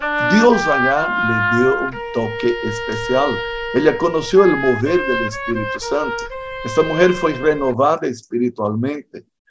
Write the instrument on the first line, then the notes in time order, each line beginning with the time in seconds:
oboe
0.00 D4
0.50 G4
0.95 F4
1.92 A#4
4.34 G#4
4.85 C5
5.31 C#5
5.54 C5
5.81 A#4
6.30 C5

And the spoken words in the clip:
Dios allá le dio un toque especial. Ella conoció el mover del Espíritu Santo. Esta mujer fue renovada espiritualmente